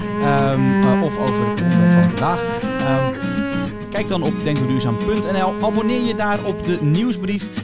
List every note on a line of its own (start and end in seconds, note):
0.00 0.51 G#3
0.55 1.05 G3
1.05 1.58 G#3
1.59 2.10 F3
2.10 2.61 A#3
2.61 3.14 C4
3.16 3.68 C#4
3.69 7.36 G#3